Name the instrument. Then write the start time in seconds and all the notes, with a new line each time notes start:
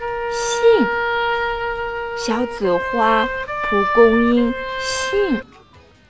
oboe
0.00 A#4
2.62 C5
3.47 D5
4.36 C5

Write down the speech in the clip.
信。小紫花、蒲公英、信。